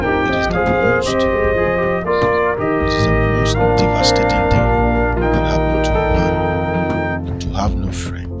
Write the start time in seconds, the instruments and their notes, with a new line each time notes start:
0.00 tuba D#4, trombone G4, horn A#4, trumpet G5
0.26 tuba C4, horn D#5
0.52 tuba G#3, trombone G#4, horn C5, trumpet F5
0.79 tuba A#3
1.04 tuba C4, trombone G4, trumpet D#5
1.32 tuba G#3
1.53 tuba F3, trombone G#4
1.77 trombone G4
2.03 tuba A#3, trombone F4, horn A#4, trumpet D5
2.57 tuba D#3, trombone G4, trumpet D#5
3.53 tuba A#3, trombone D4, trumpet F5
5.20 tuba D#3, trombone D#4, trumpet G5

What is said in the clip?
It is the most it is the most devastating thing can happen to a man. To have no friend,